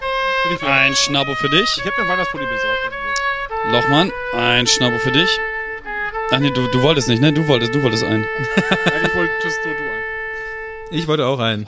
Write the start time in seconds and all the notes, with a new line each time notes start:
0.00 C5
0.58 C#5
1.18 D#5
1.77 C#5
2.35 C5
2.90 C#5
3.49 A4
4.07 B4
4.64 A4
5.84 G#4
6.12 A4
6.39 B4
6.99 A4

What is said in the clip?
einen ein Schnabo für dich. ich habe mir einen Weihnachtspulli besorgt irgendwo. Lochmann, ein Schnabo für dich. Ach nee, du, du wolltest nicht, ne? Du wolltest, du wolltest einen. Eigentlich wolltest nur du ein. Ich wollte auch einen.